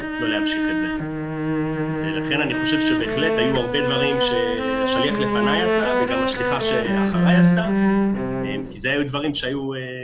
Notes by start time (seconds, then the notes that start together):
0.00 D#4
0.99 D#3
2.50 D#4
3.04 A3
3.57 B3
4.58 C4
5.08 G#3
5.58 A3
5.84 B3
6.08 C4
6.35 B3
6.59 A3
6.86 G3
7.12 F3
7.64 G3
8.13 C3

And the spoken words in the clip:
לא להמשיך את זה. ולכן אני חושב שבהחלט היו הרבה דברים שהשליח לפניי עשה, וגם השליחה שאחריי עשתה, כי זה היו דברים שהיו